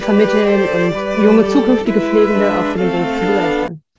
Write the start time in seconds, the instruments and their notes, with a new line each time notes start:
0.00 viola G4, cello G4, violin B4 D5
0.45 viola A4, violin C5
0.92 cello G3, viola G4, violin B4
1.41 violin A4
1.84 cello G#3, viola E4, violin B4 E5
2.33 viola D4
2.75 cello A3, viola C4, violin A4 F5
3.22 cello B3, viola D4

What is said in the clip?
vermitteln und junge zukünftige Pflegende auch für den Beruf zu begeistern.